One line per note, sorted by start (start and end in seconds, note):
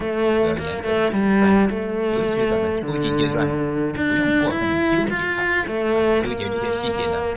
0.00 0.57 A3
0.58 0.83 A#3
0.83 1.11 A3
1.12 1.69 G3
1.69 2.81 A3
2.81 3.95 D3
3.96 4.50 D4
4.50 5.07 E4
5.09 5.66 F4
5.67 6.23 A3
6.25 7.36 A#3